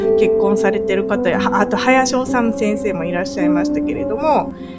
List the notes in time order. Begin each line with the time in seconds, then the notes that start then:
0.00 A3
1.12 B3
2.26 C#4
3.37 D4
3.96 C#4